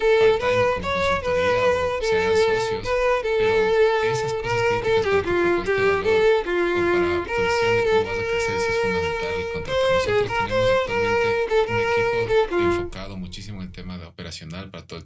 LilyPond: \new Staff \with { instrumentName = "violin" } { \time 4/4 \tempo 4 = 149 a'4 b'4 cis''4 b'4~ | b'4 a'2 b'4 | a'2. ais'4 | a'8 g'8 f'4 g'4 a'4 |
f'2 ais'4. a'8 | ais'1 | c''4 gis'8 ais'8 c''4 ais'4~ | ais'8 a'8 ais'4. a'8 f'4 | }